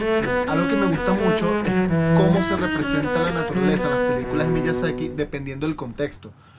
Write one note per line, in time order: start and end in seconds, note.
0.00 0.23 A3
0.25 0.47 B3
0.47 0.94 C#4
0.96 1.18 B3
1.18 1.41 A3
1.41 1.64 G#3
1.66 1.89 F#3
1.89 2.35 E3
2.37 2.60 E4
2.60 2.82 D#4
2.82 3.03 C#4
3.03 3.27 B3
3.29 3.52 A#3
3.53 3.76 F#3
3.76 4.23 B3
4.23 5.16 B2